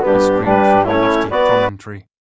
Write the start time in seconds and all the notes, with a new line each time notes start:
0.00 G2 B3 G4
0.08 D4
0.44 G3 D4 G4 B4
0.84 A3 E4 C#5
0.91 C#4
1.29 B3 F#4 B4 D5